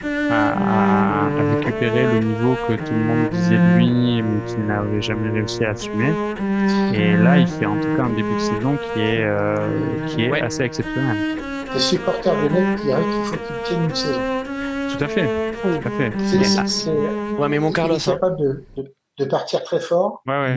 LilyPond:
\new Staff \with { instrumentName = "cello" } { \time 4/4 \tempo 4 = 108 d'4 g4 d4 a4 | ais4 dis4 f4 ais,4~ | ais,2~ ais,8 gis4 g8~ | g8 f4 dis4 gis4 ais8~ |
ais8 dis2. dis'8~ | dis'8 cis'8 c'8 ais8 gis8 g8 gis4 | ais4 c'4 cis'4 a4 | ais8 gis8 g4 gis2 | }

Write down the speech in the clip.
a, a, a récupéré le niveau que tout le monde disait de lui, mais qu'il n'avait jamais réussi à assumer. Et là, il fait en tout cas un début de saison qui est euh, qui est Ouais. assez exceptionnel. les supporters lyonnais diraient qu'il faut qu'il tienne une saison. Tout à fait, Hmm. tout à fait. C'est, c'est- Ouais, mais mon il Carlos, est hein. capable de, de, de partir très fort, Ouais, ouais.